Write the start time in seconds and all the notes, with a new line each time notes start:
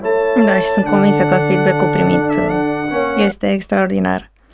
0.00 A3 E4 C#5 A5
0.80 D3 D4 A4 F#5
2.09 D4
2.29 E5
2.49 F#5
2.90 A#3 C#4 C#5